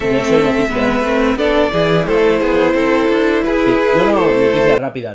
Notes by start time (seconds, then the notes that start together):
0.00 A3 C4 A4 E5
0.68 G#3 B3 B4
1.01 A3 C4
1.35 B3 D4 A4 D5
1.72 E3 E4 G#4
2.06 A3 A4 C5
2.39 B3 G#4
2.73 C4 A4
3.08 D4
3.43 E4 G#4 B4
4.14 A3 A4 C5